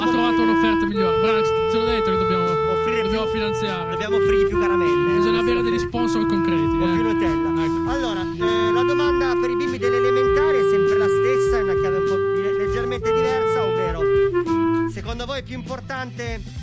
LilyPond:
\new Staff \with { instrumentName = "clarinet" } { \time 4/4 \tempo 4 = 129 e'2 a'2~ | a'1~ | a'8. g'4 f'2~ f'16~ | f'8. e'2.~ e'16~ |
e'2 f'2~ | f'4 g'2.~ | g'1 | a'2 g'8. f'16 e'4 | }